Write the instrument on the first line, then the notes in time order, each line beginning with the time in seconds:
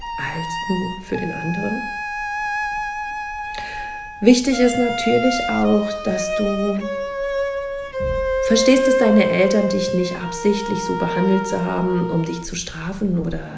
violin
0.00 A#5
1.12 G#5
4.51 F5
5.64 D#5
6.80 C#5
7.92 C5
10.18 A#4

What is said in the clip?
als nur für den anderen? Wichtig ist natürlich auch, dass du verstehst, dass deine Eltern dich nicht absichtlich so behandelt zu haben, um dich zu strafen oder